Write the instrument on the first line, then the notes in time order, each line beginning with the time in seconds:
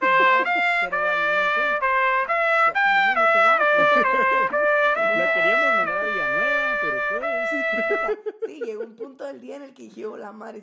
trumpet
0.01 C5
0.44 F5
0.91 D5
1.81 C5
2.28 E5
2.74 G5
3.15 E5
3.58 D5
4.04 C5
4.52 D5
4.95 E5
5.85 D5
7.21 E5